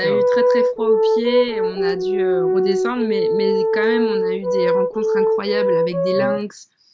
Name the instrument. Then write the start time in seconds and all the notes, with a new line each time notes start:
horn
0.00 B4
0.76 A4
1.23 B4
1.48 A4
1.75 G4
1.94 F#4
2.96 A4
4.42 B4
4.93 A4
5.45 B4
5.91 C#5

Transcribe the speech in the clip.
On a eu très très froid aux pieds. On a dû euh, redescendre, mais mais quand même, on a eu des rencontres incroyables avec des lynx.